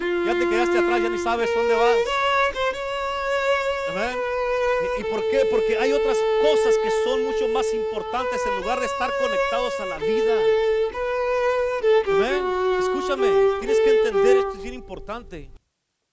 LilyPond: \new Staff \with { instrumentName = "violin" } { \time 4/4 \tempo 4 = 132 f'2. ais'4~ | ais'8 cis''4 c''8 cis''2~ | cis''4 b'2 a'4~ | a'1~ |
a'2 b'4 cis''4~ | cis''2 a'2 | b'2 a'8 g'8 fis'4~ | fis'4 g'4 a'4 g'4 | }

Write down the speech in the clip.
Ya te quedaste atrás, ya ni sabes dónde vas. Amén. ¿Y por qué? Porque hay otras cosas que son mucho más importantes en lugar de estar conectados a la vida. Amén. Escúchame, tienes que entender, esto es bien importante.